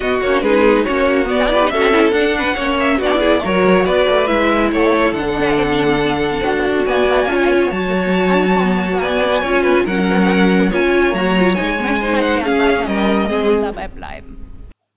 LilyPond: <<
  \new Staff \with { instrumentName = "violin" } { \time 4/4 \tempo 4 = 140 dis''8 cis''8 b'4 cis''4 d''4 | e''4 fis''4. e''8 d''4 | cis''4 d''4 e''4 cis''4 | fis''1 |
gis''2 a''2~ | a''4 gis''2 fis''4~ | fis''4 gis''4 ais''4 gis''4~ | gis''8 fis''8 f''4 dis''2 | }
  \new Staff \with { instrumentName = "violin" } { \time 4/4 fis'4 gis'4 fis'4. b'8 | a'4. b'8 cis''4 fis'8 gis'8 | ais'4 b'2 a'4~ | a'1 |
d''4 cis''2.~ | cis''4 d''4 cis''8 b'8 ais'4~ | ais'4 cis''2. | c''4 gis'4 ais'4 gis'4 | }
  \new Staff \with { instrumentName = "viola" } { \time 4/4 b8 cis'8 dis'4 cis'4 b8 g'8 | fis'8 e'8 d'4 cis'4 d'8 e'8 | fis'2 e'2 | d'2. fis'4~ |
fis'4 f'4 fis'2~ | fis'2 f'4 cis'4~ | cis'4 f'4 fis'8 f'8 dis'8 cis'8 | dis'4 cis'2 c'4 | }
  \new Staff \with { instrumentName = "cello" } { \time 4/4 b8 ais8 gis4 ais4 b4 | cis'4 d'4 ais4 b4 | fis4 b8 a8 gis4 a4 | d2. d'4 |
b4 cis'4 fis2~ | fis4 b4 cis'4 fis4~ | fis4 cis'4 fis4 gis4~ | gis4 cis'4 g4 gis4 | }
>>